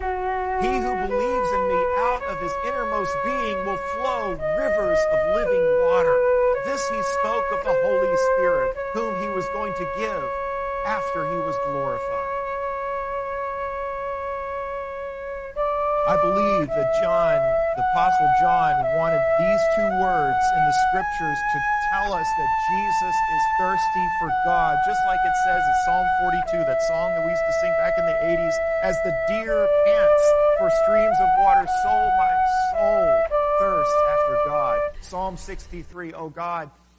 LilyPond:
\new Staff \with { instrumentName = "flute" } { \time 4/4 \tempo 4 = 55 fis'4 b'4 cis''2 | dis''4 b'4 cis''4 c''4 | cis''1~ | cis''2~ cis''16 d''4 e''8.~ |
e''16 fis''4 e''4 fis''4 gis''8.~ | gis''16 a''2 fis''4.~ fis''16~ | fis''16 e''2~ e''8. d''4 | e''8 fis''16 g''16 fis''4 e''8 d''4. | }